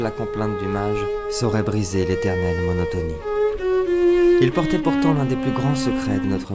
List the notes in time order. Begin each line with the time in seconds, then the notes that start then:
0.00 G#4
1.92 A#4
3.21 G#4
3.58 F#4
3.86 F4
4.52 D#4
4.83 C#4
5.15 C4